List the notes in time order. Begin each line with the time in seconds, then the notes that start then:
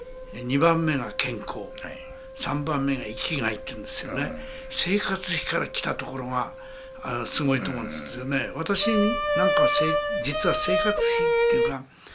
0.00 C5
8.79 D5
10.31 D#5
10.97 A#4